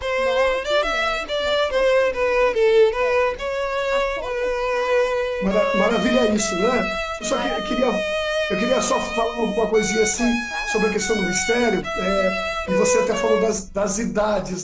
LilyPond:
\new Staff \with { instrumentName = "violin" } { \time 4/4 \tempo 4 = 142 c''4. d''8 e''4 d''4 | c''4 b'4 a'4 b'4 | cis''2 b'2~ | b'4 cis''4 dis''4 e''4~ |
e''4 dis''2.~ | dis''2. fis''4 | gis''2 fis''2 | e''2 b'4 cis''4 | }